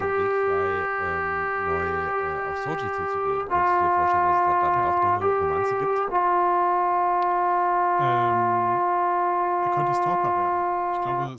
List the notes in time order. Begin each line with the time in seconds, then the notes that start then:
0.00 G4
3.49 F4
5.21 G4
6.10 F4